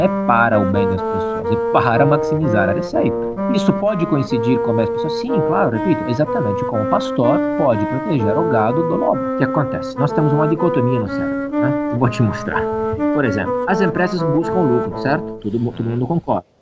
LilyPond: \new Staff \with { instrumentName = "bassoon" } { \time 4/4 \tempo 4 = 125 g4 c'8 ais8 a4 ais4 | dis4 f4 ais,4 g4 | gis4 ais2 dis4 | dis'4 b4 c'4 d'4 |
dis'4 a4 b4 c'4~ | c'8. b16 a4 b4 cis'4 | d'4 gis4 a4 d'8 cis'8 | b8 a8 gis8 e8 a4 a,4 | }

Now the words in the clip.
é para o bem das pessoas, é para maximizar a receita. Isso pode coincidir com as pessoas? Sim, claro, repito, exatamente como o pastor pode proteger o gado do lobo. O que acontece? Nós temos uma dicotomia no cérebro, né? Eu vou te mostrar. Por exemplo, as empresas buscam lucro, certo? Todo, todo mundo concorda.